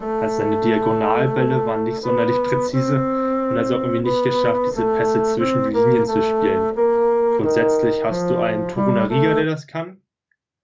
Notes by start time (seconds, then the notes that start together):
0.00 A3
2.02 B3
2.72 C4
4.03 B3
4.75 A3
5.37 C4
5.73 A#3
6.06 A3
6.75 A#3
7.42 D#3
8.09 F3
8.75 G3
9.09 A3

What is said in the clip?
also seine Diagonalbälle waren nicht sonderlich präzise und hat es auch irgendwie nicht geschafft, diese Pässe zwischen die Linien zu spielen. Grundsätzlich hast du einen Torunariga, der das kann.